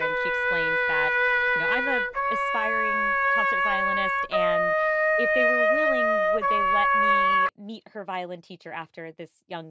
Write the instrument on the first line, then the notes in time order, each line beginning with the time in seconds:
trumpet
0.00 B4
2.14 C#5
4.31 D#5
6.40 C#5